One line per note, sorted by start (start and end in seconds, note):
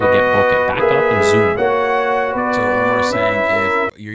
0.00 0.77 B3
0.00 0.78 F#4
0.00 1.56 B4
0.00 0.74 D#5
0.78 1.17 A#3
0.78 1.56 G#4
0.78 1.56 E5
1.17 1.56 G#3
1.56 2.34 A#3
1.56 3.12 F#4
1.56 2.32 C#5
1.56 2.34 F#5
2.32 3.10 B3
2.32 3.49 B4
2.32 3.12 D5
3.10 3.88 C#4
3.10 3.90 E4
3.10 3.90 E5
3.52 3.90 A#4